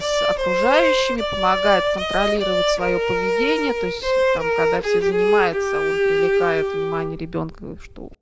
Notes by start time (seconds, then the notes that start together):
0.00 D5
0.37 C5
1.18 D5
1.97 D#5
2.40 D5
2.79 A#4
4.01 C5
4.39 A#4
4.83 G#4
5.01 G4
5.11 G#4
5.52 G4